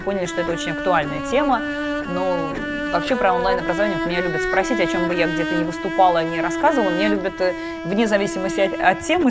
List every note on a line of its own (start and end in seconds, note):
0.00 0.25 F#4
0.25 0.51 E4
0.51 1.02 D4
1.03 1.53 C#4
1.53 2.04 D4
2.04 2.55 C#4
2.58 3.09 D4
3.10 3.59 B3
3.59 4.10 E4
4.10 4.60 F#4
4.60 5.11 E4
5.13 5.64 D#4
5.64 6.66 E4
6.68 7.15 D#4
7.15 9.21 E4